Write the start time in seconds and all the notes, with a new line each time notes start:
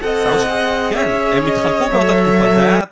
0.00 C4 A4 D#5 F#5
0.48 G#4
0.95 C#4 C#5 E5
1.45 D#5
1.90 F#3 A4 E5